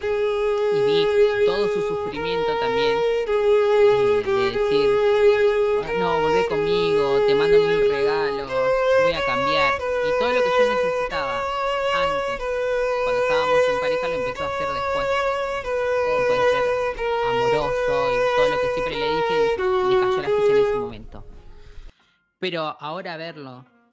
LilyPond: \new Staff \with { instrumentName = "violin" } { \time 4/4 \tempo 4 = 92 gis'2.~ gis'16 ais'8.~ | ais'4 gis'4. g'8 gis'4~ | gis'4 ais'4 gis'2~ | gis'4 c''4 cis''4 b'4~ |
b'4 cis''2 b'4~ | b'2 cis''2 | b'2 ais'4 b'4~ | b'4 ais'4 fis'4 gis'4 | }